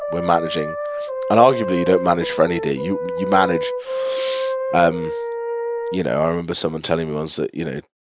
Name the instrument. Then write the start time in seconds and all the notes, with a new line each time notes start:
horn
0.00 D5
1.08 C5
2.19 B4
2.45 A4
2.76 B4
3.85 C5
4.90 A#4